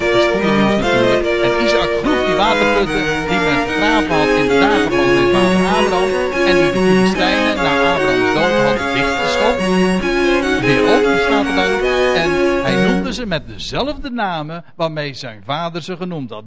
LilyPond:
<<
  \new Staff \with { instrumentName = "violin" } { \time 4/4 \tempo 4 = 147 d''4 dis''4 f''8 dis''8 d''4~ | d''4 dis''4 f''4 fis''4 | f''4 fis''4 gis''4 f''8 fis''8 | gis''4 ais''2~ ais''8 gis''8~ |
gis''8 ais''4 gis''4 f''4 fis''8~ | fis''4. f''2 ais''8~ | ais''8 gis''4 fis''8 gis''8 fis''8 f''4 | fis''4 gis''2 fis''4 | }
  \new Staff \with { instrumentName = "violin" } { \time 4/4 ais'2 c''4 ais'4~ | ais'4 fis'4 b'4 ais'4~ | ais'2 gis'2 | cis''2 b'8 cis''4.~ |
cis''4. dis''4 cis''4. | ais'8 c''4 cis''2~ cis''8~ | cis''4 c''8 fis'8 gis'2 | ais'4 dis''4 cis''2 | }
  \new Staff \with { instrumentName = "viola" } { \time 4/4 f'4 g'4 f'2~ | f'4 dis'2. | d'4 dis'2 cis'8 dis'8 | f'4. fis'2 f'8~ |
f'8 fis'4 dis'4 gis'4 fis'8~ | fis'8 gis'2. fis'8~ | fis'8 f'4 dis'4. cis'4~ | cis'8 fis'4. f'4 ais'4 | }
  \new Staff \with { instrumentName = "cello" } { \time 4/4 ais4 g4 a4 ais4~ | ais4 b8 ais8 gis4 dis4 | ais4 dis'4 c'4 cis'4 | cis4 fis4 gis8 ais8 b8 cis'8~ |
cis'8 fis4 c'4 cis'4 dis'8~ | dis'8 gis4 cis'4 b4 fis8~ | fis8 cis'4. c'4 cis'4 | ais4 b4 cis'4 fis4 | }
>>